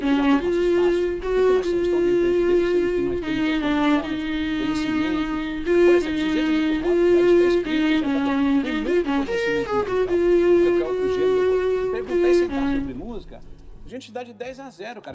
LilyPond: \new Staff \with { instrumentName = "viola" } { \time 4/4 \tempo 4 = 149 cis'4 f'2 fis'4 | f'1 | dis'4 d'4 dis'2~ | dis'2 f'4 dis'4~ |
dis'4 f'2 dis'4 | cis'4. dis'8 f'8 cis'8 ais'4 | gis'8 fis'8 f'2 fis'4~ | fis'2 f'4 cis'4 | }